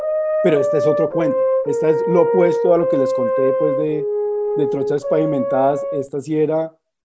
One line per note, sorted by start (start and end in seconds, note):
0.00 0.55 D#5
0.55 1.10 D5
1.11 1.65 C5
1.65 2.76 A#4
2.76 3.87 C5
3.87 4.98 G#4
5.01 6.09 C#5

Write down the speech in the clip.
pero este es otro cuento. Esta es lo opuesto a lo que les conté pues de, de trochas pavimentadas. Esta sí era,